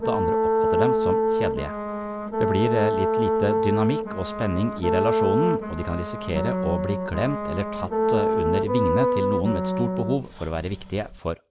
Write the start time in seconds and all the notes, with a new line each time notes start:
0.00 A3
1.54 G#3
2.31 A3
4.04 G#3
4.81 A3
5.60 G#3
6.33 F#3
7.11 G#3
7.89 A3
8.65 B3
9.42 F#3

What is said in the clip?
at andre oppfatter dem som kjedelige. Det blir litt lite dynamikk og spenning i relasjonen, og de kan risikere å bli glemt eller tatt under vingene til noen med et stort behov for å være viktige for